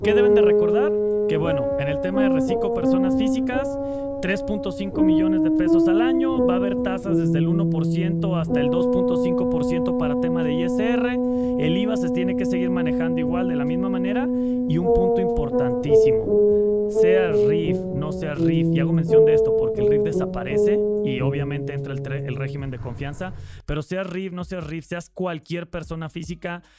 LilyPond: \new Staff \with { instrumentName = "tuba" } { \time 4/4 \tempo 4 = 85 gis2 cis'4 c'8 ais8 | c'4 cis'2 dis'4 | e'4 b4 e2 | b1~ |
b1~ | b4 ais4 b8 a8 gis4 | a8 gis8 fis4 e4 a4 | gis8 fis8 gis4 cis2 | }